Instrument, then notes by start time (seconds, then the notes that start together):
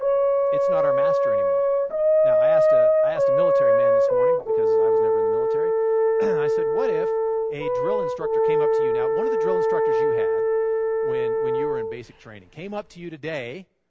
horn
0.00 C#5
1.90 D#5
3.16 C#5
4.09 B4
4.46 A4
7.58 B4
8.20 A4